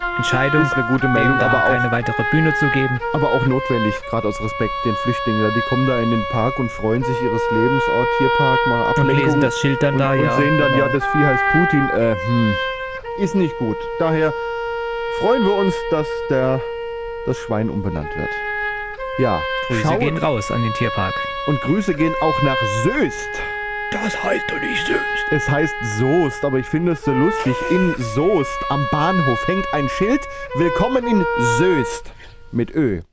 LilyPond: \new Staff \with { instrumentName = "oboe" } { \time 4/4 \tempo 4 = 60 f'4 fis'4 gis'4 ais'8 c''8 | cis''2. ais'4~ | ais'2 c''4 g'4 | c''4 ais'2.~ |
ais'2 gis'4 c''4 | cis''2 c''4 gis'4~ | gis'2. a'8 b'8 | cis''2~ cis''8 b'8 ais'4 | }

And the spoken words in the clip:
Entscheidung. Ist eine gute Meldung, aber auch- keine weitere Bühne zu geben. Aber auch notwendig, gerade aus Respekt den Flüchtlingen. Die kommen da in den Park und freuen sich ihres Lebens, oh, Tierpark, mal Ablenkung. lesen das Schild dann und, da, und ja, sehen dann, genau. ja, das Vieh heißt Putin. Äh, hm, ist nicht gut. Daher freuen wir uns, dass der, das Schwein umbenannt wird. Ja, Grüße schauen- gehen raus an den Tierpark. Und Grüße gehen auch nach Soest. Das heißt doch nicht Soest. Es heißt Soest, aber ich finde es so lustig. In Soest am Bahnhof hängt ein Schild. Willkommen in Soest. Mit Ö.